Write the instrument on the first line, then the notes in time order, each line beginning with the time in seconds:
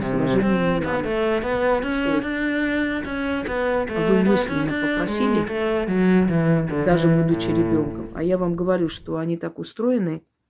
cello
0.00 C3
0.41 C4
0.84 B3
1.03 A3
1.42 B3
1.82 C#4
2.22 D4
3.04 C#4
3.47 B3
3.88 A3
4.25 B3
4.47 C#4
4.69 D4
5.07 G#3
5.47 A3
5.87 F#3
6.28 E3
6.69 D3
6.90 E3
7.30 A2